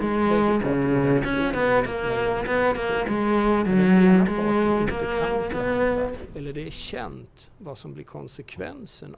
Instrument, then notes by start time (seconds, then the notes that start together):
cello
0.00 G#3
0.62 C#3
1.24 C#4
1.53 B3
1.85 A#3
2.46 B3
2.75 A#3
3.07 G#3
3.65 F#3
4.27 G#3
4.89 A#3
5.53 B3